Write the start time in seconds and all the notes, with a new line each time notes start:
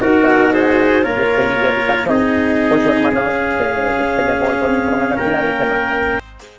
0.00 D#4 F#4 A#4
0.52 G#4 C5
1.02 A#3 F4 A#4 C#5
2.07 C4 D#4 G#4 D#5
3.12 C#4 F5
4.65 C4
5.16 A#3 A#4 G5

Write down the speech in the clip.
de, esta, de este ligue ricachón, pues su hermano se despeña con el coche por un acantilado y se mata.